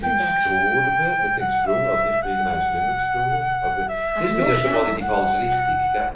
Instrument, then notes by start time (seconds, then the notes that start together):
flute
0.02 G5
1.39 F#5
1.66 E5
2.21 F#5
3.88 E5
5.00 F#5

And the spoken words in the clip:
bin gestorben. Wir sind gesprungen, also ich bin irgendwann nicht mehr gesprungen. Also, Also ich bin ja schon mal in die falsche Richtung, gell?